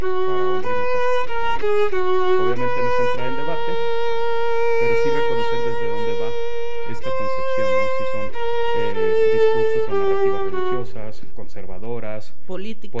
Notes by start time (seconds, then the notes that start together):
0.00 F#4
0.63 B4
1.27 A#4
1.60 G#4
1.92 F#4
2.56 B4
3.17 A#4
7.02 C5
8.33 A#4
8.94 A4
9.88 G4
10.51 F#4